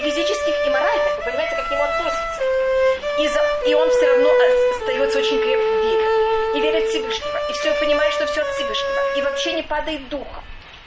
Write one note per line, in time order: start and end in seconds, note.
0.00 1.20 D5
1.21 2.38 E5
2.38 2.98 C5
3.01 3.61 D5
3.61 4.79 B4
4.79 7.19 A4
7.21 8.41 D5
8.41 9.61 C#5